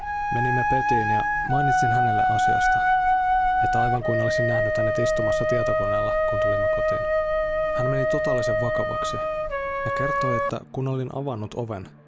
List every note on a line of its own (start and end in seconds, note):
0.00 1.47 G#5
1.47 3.97 F#5
4.00 9.50 D#5
9.50 10.50 C#5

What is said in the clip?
Menimme Petiin ja mainitsin hänelle asiasta, että aivan kuin olisin nähnyt hänet istumassa tietokoneella, kun tulimme kotiin. Hän meni totaalisen vakavaksi ja kertoi, että kun olin avannut oven,